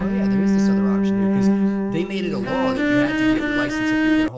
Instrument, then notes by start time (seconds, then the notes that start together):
cello
0.00 G3
2.46 C4
2.77 D4
3.06 D#4
3.39 D4
3.69 D#4